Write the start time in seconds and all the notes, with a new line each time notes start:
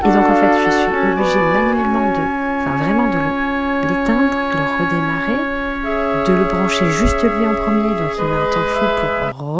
0.00 D4 F#4 A4 F#5
0.29 F5
0.62 F#5
0.90 C#4 G#5
1.16 B3 D5
1.77 C#4 C#5
2.33 F4
5.83 G#4 E5
8.15 G#3 B4 D#5
8.74 E5